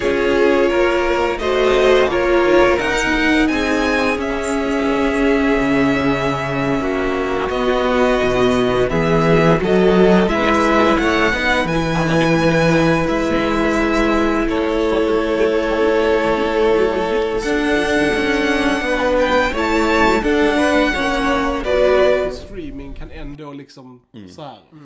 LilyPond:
<<
  \new Staff \with { instrumentName = "violin" } { \time 4/4 \tempo 4 = 86 cis''2 dis''4 cis''4 | fis''4 gis''4 e''2~ | e''2~ e''8. dis''4~ dis''16~ | dis''8. e''4 dis''4 e''4 fis''16~ |
fis''8. gis''2 e''4~ e''16~ | e''8. cis''2.~ cis''16~ | cis''4 fis''2~ fis''8 g''8 | a''4 fis''2 d''4 | }
  \new Staff \with { instrumentName = "violin" } { \time 4/4 gis'4 ais'4 c''4 ais'4~ | ais'4 gis'2.~ | gis'4.~ gis'16 fis'2~ fis'16~ | fis'8. gis'4 a'4 b'4 cis''16~ |
cis''16 b'2.~ b'8.~ | b'8. a'2.~ a'16~ | a'2. b'4 | cis''4 a'8 b'8 cis''4 b'4 | }
  \new Staff \with { instrumentName = "viola" } { \time 4/4 f'2 fis'4 f'4 | dis'2 cis'2~ | cis'2~ cis'8. b4~ b16~ | b4.~ b16 fis'4 e'4~ e'16~ |
e'16 dis'8 e'2.~ e'16~ | e'1~ | e'4 d'2. | e'4 d'4 cis'4 fis'4 | }
  \new Staff \with { instrumentName = "cello" } { \time 4/4 cis'4 ais4 a4 ais4 | dis'4 c'4 cis'2 | cis4.~ cis16 ais4 b4 b,16~ | b,8. e4 fis4 gis4 a16~ |
a16 b8 e2 gis4~ gis16~ | gis8. a2.~ a16~ | a4 d'4 cis'4 b4 | a4 d'4 ais4 b4 | }
>>